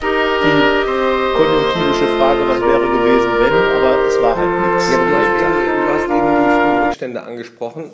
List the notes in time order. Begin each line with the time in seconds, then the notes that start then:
0.00 D#4 G4 A#4 D#5
0.40 D4
0.86 C4 C5
1.33 A#3
1.73 A3 F4
2.60 A#3 A#4 D5
3.49 D#3 G4 C5
4.34 F3 F4 A4
5.19 F4
5.65 D#4
6.07 D4 A#4 F5